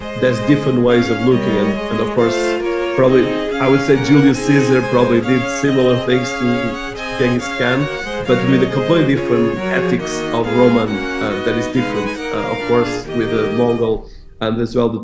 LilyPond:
<<
  \new Staff \with { instrumentName = "violin" } { \time 4/4 \tempo 4 = 138 dis''2 f''4 dis''4~ | dis''4 f''4 cis''4 dis''4 | f''4 fis''4 gis''2 | f''4 dis''4 f''4. fis''8 |
gis''4 f''4 fis''4 f''8 dis''8~ | dis''4 cis''2 dis''4 | f''4 fis''4 dis''4 f''8 fis''16 gis''16 | fis''8 f''4. dis''2 | }
  \new Staff \with { instrumentName = "violin" } { \time 4/4 c''2 cis''2~ | cis''4 c''4 ais'4 gis'4~ | gis'4 ais'4 gis'4 c''4 | cis''4 dis''4 cis''2 |
dis''4 cis''4. c''8 cis''4 | c''4 gis'4 ais'8 gis'8 fis'4 | gis'4 fis'2 b'4 | ais'4. gis'8 g'2 | }
  \new Staff \with { instrumentName = "viola" } { \time 4/4 gis'2. ais'4 | gis'4 f'2 dis'4 | cis'2 dis'4 gis'4~ | gis'1~ |
gis'2 fis'8 gis'8 ais'4 | gis'8 fis'8 f'4 fis'4 ais4 | b4 cis'4 dis'2~ | dis'4 d'4 ais2 | }
  \new Staff \with { instrumentName = "cello" } { \time 4/4 gis2 cis'4 g4 | gis4 a4 ais4 c'4 | cis'4 ais4 c'4 gis4 | cis'4 c'4 cis'2 |
c'4 cis'8 f'8 ais8 gis8 fis4 | gis4 cis4 fis8 f8 dis4 | gis4 ais4 b4 gis4 | ais4 ais,4 dis2 | }
>>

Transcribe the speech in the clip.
there's different ways of looking. And, and of course, probably I would say Julius Caesar probably did similar things to Genghis Khan, but with a completely different ethics of Roman uh, that is different. Uh, of course, with the Mongol and as well the